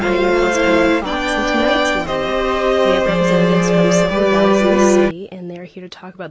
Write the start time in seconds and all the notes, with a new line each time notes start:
0.00 A3 F4 C5 F5
0.54 E4
1.03 B3 D4 D5 G5
2.05 C4 G4 C5 D#5
3.06 F3 G#4 D5
4.09 G3 G4 B4
4.60 F4